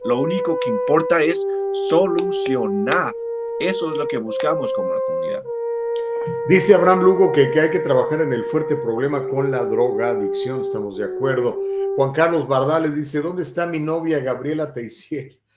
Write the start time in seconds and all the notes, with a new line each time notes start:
0.00 B4
1.20 G4
3.03 A#4
4.25 C5
5.44 A#4
9.08 G4
10.92 F#4
11.52 G4